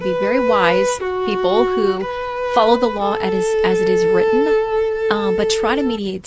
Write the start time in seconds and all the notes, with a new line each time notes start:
0.00 B4
1.00 F#4
2.00 B4
3.00 A4